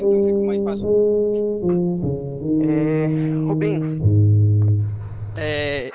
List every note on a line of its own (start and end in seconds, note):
0.00 0.80 G3
0.82 1.61 G#3
1.61 2.01 F3
2.02 2.41 C#3
2.41 4.01 D#3
4.01 4.81 G#2